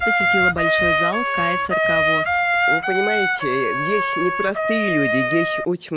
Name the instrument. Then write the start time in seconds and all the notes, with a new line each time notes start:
trumpet
0.00 F5
0.56 D#5
1.12 C#5
1.70 D#5
2.25 F5
2.82 F#5
3.39 C#5
4.54 D#5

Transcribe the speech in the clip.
посетила большой зал КСРК ВОЗ. Вы понимаете, здесь непростые люди, здесь очень